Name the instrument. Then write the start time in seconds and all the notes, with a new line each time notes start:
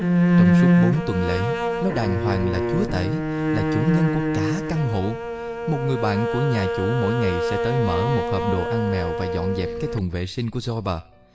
cello
0.00 F3
0.94 A#3
1.93 A#2
2.88 D#3
4.74 A#3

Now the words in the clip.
Trong suốt bốn tuần lễ Nó đàng hoàng là chúa tể Là chủ nhân của cả căn hộ Một người bạn của nhà chủ mỗi ngày sẽ tới mở một hộp đồ ăn mèo Và dọn dẹp cái thùng vệ sinh của Zorba